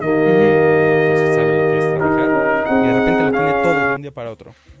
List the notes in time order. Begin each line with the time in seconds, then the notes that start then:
0.00 D#3 A#3 G4 D#5
1.99 D#4 A#4
2.32 C#4
2.65 C4 G#4 F#5
3.32 C#4 F5